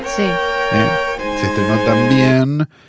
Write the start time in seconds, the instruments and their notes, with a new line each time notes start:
0.00 cello A#3, viola A#4, violin C#5 G5
1.18 cello G#3, viola D#4, violin C5 G#5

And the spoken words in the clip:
Sí. ¿eh? Se estrenó también